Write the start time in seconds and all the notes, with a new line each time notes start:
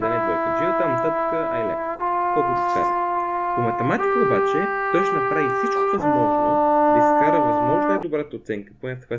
0.00 E4
1.99 F4
3.98 G4
6.00 D4